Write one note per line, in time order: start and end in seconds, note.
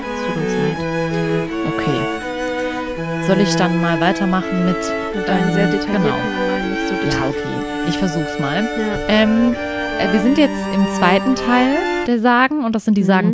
0.00 0.36 G#3
0.00 0.75 B3
0.00 0.37 B4
0.00 1.48 G#5
0.36 0.73 F#3
0.36 0.75 A4
0.75 1.48 E3
0.75 2.20 E4
0.75 1.10 B4
1.10 1.47 G#4
1.48 2.21 A3
1.48 2.20 C#5
1.48 2.96 F#5
2.20 2.95 B3
2.20 2.93 D#4
2.20 4.40 B4
2.96 3.68 E3
2.96 5.15 E4
2.96 4.39 G#5
3.68 4.39 E4
4.39 5.12 C#4
4.39 5.86 A4
4.39 5.13 E5
5.13 5.87 D4
5.13 6.60 D4
5.13 5.86 F#5
5.86 6.60 B3
5.86 6.60 B4
5.86 7.32 G5
6.60 7.33 C#4
6.60 7.34 E4
6.60 8.07 A4
7.32 9.15 D4
7.32 8.07 D4
7.32 9.51 F#5
8.07 9.55 A4
8.07 11.35 D5
9.15 9.52 C4
9.54 9.89 A#3
9.54 10.61 D4
9.54 10.25 G5
9.89 10.24 A3
10.24 11.34 G3
10.24 11.34 A#5
10.61 11.70 G4
11.34 11.71 C4
11.34 11.71 D#5
11.34 12.07 A5
11.71 12.07 D4
11.71 12.07 F4
11.71 12.07 F5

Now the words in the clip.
Es tut uns leid. Okay. Soll ich dann mal weitermachen mit Mit deinen ähm, sehr detaillierten Genau. und meinen nicht so Ja, detaillierten. okay. Ich versuch's mal. Ja. Ähm, äh, wir sind jetzt im zweiten Teil der Sagen und das sind die Sagen Mhm.